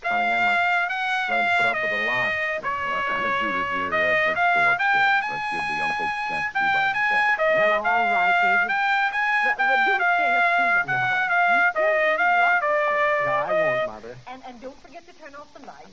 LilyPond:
\new Staff \with { instrumentName = "trumpet" } { \time 4/4 \tempo 4 = 138 f''2 fis''4 f''4 | dis''2 cis''2~ | cis''4 dis''4 f''4 g''4 | gis''2. g''4 |
gis''4 dis''4 f''2 | g''4 gis''4 g''4 f''4~ | f''4 fis''4 f''4 dis''4 | f''4 d''2 dis''4 | }